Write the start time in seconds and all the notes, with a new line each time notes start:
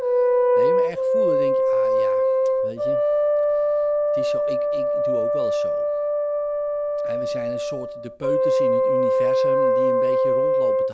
0.00 B4
0.94 C5
2.76 D5
8.20 C5